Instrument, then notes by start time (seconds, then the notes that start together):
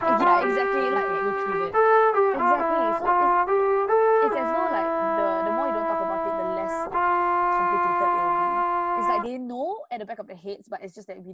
trombone
0.01 E4
0.20 F4
0.41 G4
1.73 A4
2.13 G4
2.38 F4
2.59 E4
3.05 F4
3.47 G4
3.88 A4
4.31 E4
6.93 F4